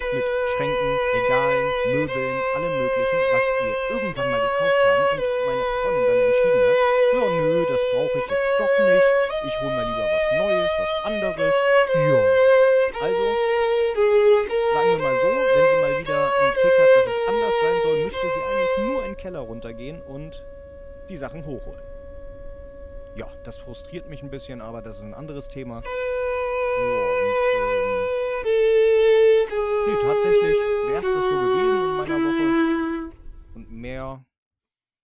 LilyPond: \new Staff \with { instrumentName = "violin" } { \time 4/4 \tempo 4 = 58 b'2 c''2 | cis''4 b'2. | cis''4 dis''2 cis''8 c''8~ | c''8 ais'4 gis'8 ais'8 c''4 cis''8 |
c''8 ais'4 c''4 cis''4.~ | cis''1~ | cis''4 b'2~ b'8 a'8~ | a'8 gis'4. fis'4 e'4 | }